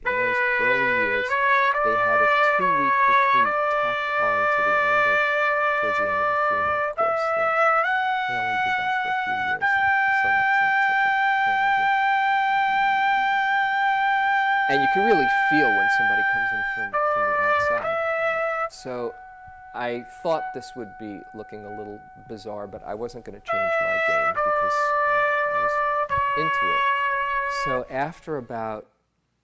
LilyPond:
\new Staff \with { instrumentName = "trumpet" } { \time 4/4 \tempo 4 = 69 b'4. cis''8 d''4 cis''4 | d''1 | e''4 fis''2 g''4~ | g''1~ |
g''2.~ g''8 d''8~ | d''8 e''4 fis''2~ fis''8~ | fis''2. e''4 | d''2 cis''2 | }